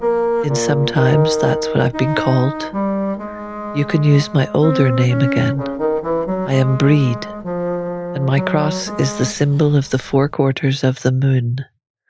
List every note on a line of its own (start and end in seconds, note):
0.00 0.46 A#3
0.46 0.94 A#2
0.94 1.89 D#3
1.92 2.72 D#4
2.72 3.17 G3
3.17 4.59 G#3
4.60 5.07 C4
5.07 5.55 C#4
5.57 5.78 C#3
5.78 6.02 D#3
6.02 6.26 E3
6.26 6.49 F#3
6.50 7.43 G#3
7.43 8.35 F3
8.35 8.82 F#3
8.85 9.32 G#3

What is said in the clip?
in some times that's what I've been called. You can use my older name again. I am Breed, and my cross is the symbol of the four quarters of the moon.